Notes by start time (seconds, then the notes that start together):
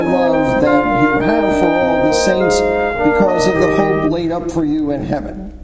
0.00 C4 D#4 G#5
0.06 C5
0.32 G5
0.63 D4 F4 F5
0.88 A#4
1.19 D#4 G5
1.49 D4
1.80 C4 C5
2.07 A#3
2.37 G#3 F5
2.95 A#3 D4 A#4
3.26 D#5
3.54 D#3 G4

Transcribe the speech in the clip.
love that you have for all the saints because of the hope laid up for you in heaven.